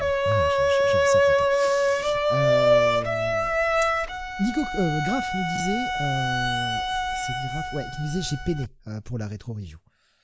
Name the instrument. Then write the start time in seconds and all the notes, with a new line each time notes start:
violin
0.00 C#5
2.02 D5
3.05 E5
4.08 F#5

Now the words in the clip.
ah, je, je, je me sens content. Euh... Nico euh, Graf nous disait, euh, c'est Graf, ouais, qui nous disait j'ai peiné euh, pour la rétro review